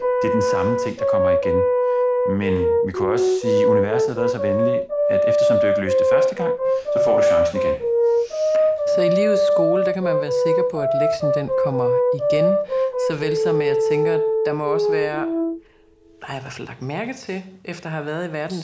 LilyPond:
\new Staff \with { instrumentName = "horn" } { \time 4/4 \tempo 4 = 123 b'2 cis''4 b'4~ | b'4 ais'4 fis'4 b'4 | a'8 b'8 cis''4 d''2 | c''4 b'8 c''8 d''4. c''8 |
ais'4 dis''4 d''2~ | d''8 c''8 b'4 e''4 d''8 c''8 | b'4 d''4 c''8 b'8 a'4~ | a'2 gis'4 e'4 | }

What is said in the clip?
det er den samme ting, der kommer igen. Men vi kunne også sige, at universet har været så venlig, at eftersom du ikke løste det første gang, så får du chancen igen. Så i livets skole, der kan man være sikker på, at lektien den kommer igen. Så vel som jeg tænker, der må også være, har jeg i hvert fald lagt mærke til, efter at have været i verden et